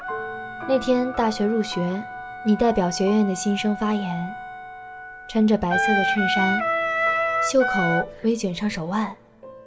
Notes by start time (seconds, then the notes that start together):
0.00 F#5
5.70 G5
6.17 F#5
6.60 E5
7.59 F#5